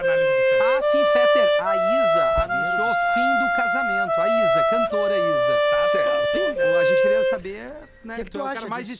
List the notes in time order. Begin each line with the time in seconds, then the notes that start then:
0.00 C5
0.80 D5
1.64 E5
2.47 F5
4.06 E5
4.90 D5
6.55 C5